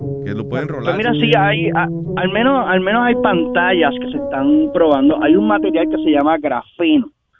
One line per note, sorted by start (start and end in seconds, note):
0.00 1.03 C#3
1.03 1.54 D3
1.54 2.05 E3
2.05 3.09 F#3
3.10 4.13 B3
4.14 5.14 C#4
5.14 6.17 D#4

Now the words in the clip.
que lo pueden rolar. Pues mira, si sí, hay, a- al menos, al menos hay pantallas que se están probando. Hay un material que se llama grafeno,